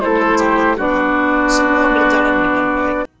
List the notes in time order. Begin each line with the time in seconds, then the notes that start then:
0.00 A3 E4 A4 C5
0.38 G4
0.77 B3 D4 F#4 D5